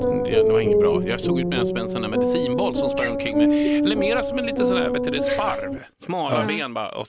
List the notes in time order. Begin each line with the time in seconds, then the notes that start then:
0.00 B3
0.31 A3
0.64 G#3
0.92 F#3
1.24 F3
1.55 F#3
2.12 B3
2.74 C#4
3.32 D4
3.95 C#4
4.56 B3
5.15 C#4